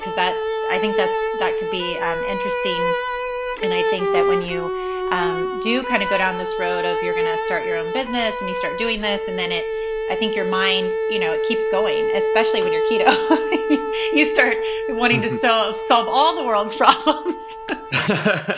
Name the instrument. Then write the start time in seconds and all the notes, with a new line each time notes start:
violin
0.00 A4
1.79 B4
3.59 A4
3.98 G4
4.49 F#4
5.82 B4
6.24 A4
8.05 B4
9.00 A4